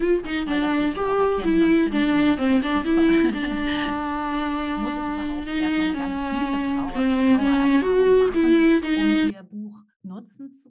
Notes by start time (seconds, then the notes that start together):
0.00 F4
0.24 D#4
0.47 D4
0.95 G4
1.43 E4
1.91 D4
2.37 C4
2.62 D4
2.84 E4
3.33 D4
5.47 D#4
5.94 C#4
6.95 C4
7.39 C#4
7.82 F#4
8.34 E4
8.82 D#4